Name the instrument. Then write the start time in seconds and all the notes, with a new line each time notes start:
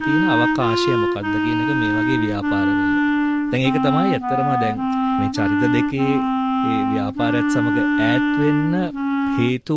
clarinet
0.00 D#4
0.58 F4
1.20 D#4
2.39 D4
3.60 C4
4.19 B3
4.75 C4
5.33 D4
5.95 C4
7.14 D4
8.91 C#4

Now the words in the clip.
තියෙන අවකාශය මොකක්ද කියන එක මේ වගේ ව්‍යාපාරවල. දැන් ඒක තමයි ඇත්තරම දැන් මේ චරිත දෙකේ ඒ ව්‍යාපාරයත් සමග ඈත් වෙන්න හේතු